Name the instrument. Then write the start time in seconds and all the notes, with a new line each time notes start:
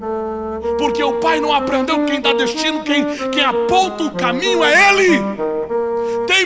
bassoon
0.00 A3
0.61 A#3
1.56 C4
1.89 D4
2.22 A#3
2.53 D#4
2.85 D4
3.18 C4
3.50 A#3
3.81 G#3
4.13 F3
4.42 A#3
4.73 G#3
5.07 G3
5.36 D#3
5.68 A#3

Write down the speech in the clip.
porque o pai não aprendeu quem dá destino, quem, quem aponta o caminho é ele. Tem